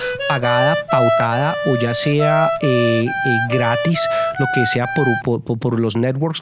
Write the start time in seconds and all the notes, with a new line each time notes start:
0.00 B4
0.19 C#5
0.42 D5
0.88 E5
1.29 D5
2.18 E5
2.60 D5
3.05 G5
3.48 D5
3.93 E5
4.34 F#5
4.81 G5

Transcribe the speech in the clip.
pagada pautada o ya sea eh, eh, gratis, lo que sea por, por, los networks